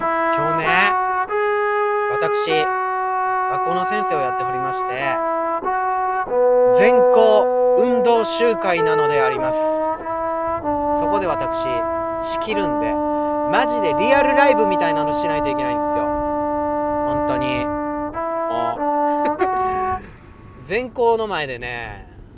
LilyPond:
\new Staff \with { instrumentName = "trombone" } { \time 4/4 \tempo 4 = 96 e'4 fis'4 gis'2 | fis'1 | e'4 fis'4 b2~ | b4 e'4 a'4 dis'4 |
e'4 d'4 e'2 | d'1~ | d'1~ | d'4 e'4 d'4 fis'4 | }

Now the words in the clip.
今日ね、私、学校の先生をやっておりまして、全校運動集会なのであります。そこで私、仕切るんで、マジでリアルライブみたいなのしないといけないんですよ。本当に。お。全校の前でね、